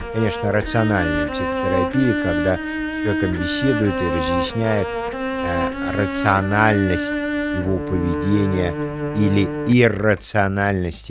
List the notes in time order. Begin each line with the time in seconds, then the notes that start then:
0.00 A#3
0.64 D#4
0.96 D4
1.28 C4
1.91 D4
2.54 D#4
3.37 D4
3.85 C4
4.48 A#3
5.12 C4
5.72 C#4
6.39 D4
7.64 D3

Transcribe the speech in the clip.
конечно, рациональной психотерапии, когда с человеком беседует и разъясняет э, рациональность его поведения или иррациональность